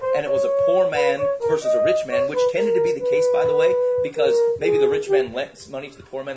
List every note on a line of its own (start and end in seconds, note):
0.00 0.23 C5
0.25 0.93 C#5
0.93 1.16 B4
1.16 1.39 C#5
1.40 1.61 A#4
1.61 2.07 D#5
2.09 2.32 C#5
2.33 2.55 B4
2.55 2.99 A#4
2.99 4.13 B4
4.16 4.61 A#4
4.61 5.06 G#4
5.06 5.29 G4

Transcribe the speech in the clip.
and it was a poor man versus a rich man, which tended to be the case, by the way, because maybe the rich man lent money to the poor man